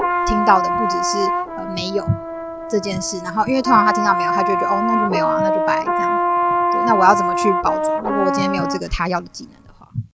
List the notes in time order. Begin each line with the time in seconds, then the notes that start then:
0.00 F4
1.46 E4
3.64 F4
5.13 D#4
5.85 F4
7.65 D#4
8.08 C#4